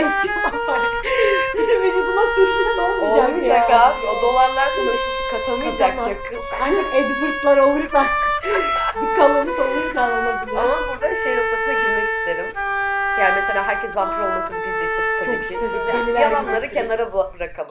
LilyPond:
\new Staff \with { instrumentName = "oboe" } { \time 4/4 \tempo 4 = 116 g'8 gis'8 ais'4 c''4 ais'4~ | ais'2. c''4~ | c''1~ | c''16 cis''2. d''8.~ |
d''16 e''4 a'4 b'4 fis'8.~ | fis'16 b'4 a'2~ a'8.~ | a'16 g'2~ g'8. e'4 | a'2 ais'4. a'16 g'16 | }